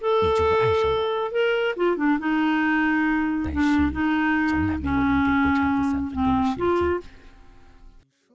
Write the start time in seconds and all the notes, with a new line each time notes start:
0.00 A4
1.31 A#4
1.76 F4
1.96 D4
2.19 D#4
3.51 D4
3.91 D#4
4.82 C#4
6.12 C4
6.56 F4